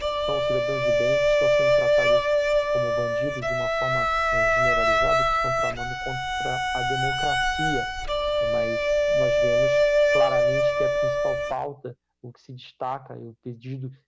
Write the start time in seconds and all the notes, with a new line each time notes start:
0.00 D5
3.41 E5
5.76 F#5
8.07 D5